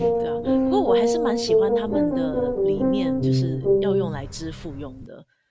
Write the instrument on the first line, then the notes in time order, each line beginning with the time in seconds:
tuba
0.00 A#3
0.45 C4
0.85 A#3
1.47 A3
1.68 A#3
1.91 D4
2.10 C4
2.33 B3
2.55 G3
2.79 C4
3.20 C3
3.64 G3